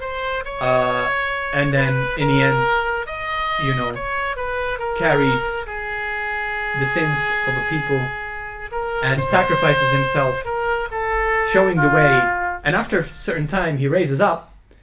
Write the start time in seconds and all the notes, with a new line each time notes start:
0.00 C5
0.44 C#5
1.75 B4
2.20 A#4
3.06 D#5
3.94 C#5
4.36 B4
4.78 A#4
5.66 G#4
8.71 A#4
9.17 C5
10.44 A#4
10.91 A4
11.75 F4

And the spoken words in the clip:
uh, and then in the end, you know, carries the sins of a people and sacrifices himself, showing the way. And after a certain time, he raises up,